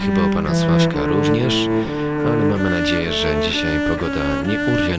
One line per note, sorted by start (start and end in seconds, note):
0.00 0.45 G3
0.48 0.93 E3
0.93 1.39 D3
1.39 1.86 A2
1.86 2.56 D3
2.56 3.03 D4
3.05 3.52 A3
3.52 3.99 D4
4.01 4.45 C#4
4.45 4.92 D4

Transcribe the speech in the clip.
chyba u pana Sławka również, ale mamy nadzieję, że dzisiaj pogoda nie urwie